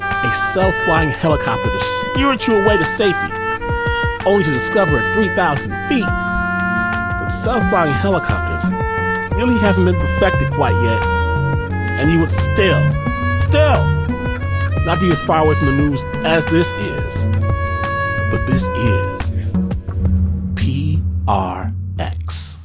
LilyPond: \new Staff \with { instrumentName = "oboe" } { \time 4/4 \tempo 4 = 100 g'4 a'4 b'2 | a'4 g'8 a'8 ais'4 a'4~ | a'4. g'8 f'2~ | f'8 g'4 f'4 a'4 ais'8~ |
ais'8 c''4 ais'2 gis'8~ | gis'8 c''4 cis''4 ais'4 b'8 | cis''8 dis''4 cis''4 b'4.~ | b'4 cis''2 b'4 | }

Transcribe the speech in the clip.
a self flying helicopter to spirit you away to safety, only to discover at 3,000 feet that self flying helicopters really haven't been perfected quite yet. And you would still, still, not be as far away from the news as this is. But this is PRX.